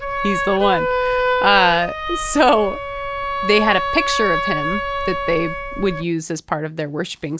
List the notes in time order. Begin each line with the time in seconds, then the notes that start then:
0.00 C#5
0.60 B4
1.80 D#5
2.45 C#5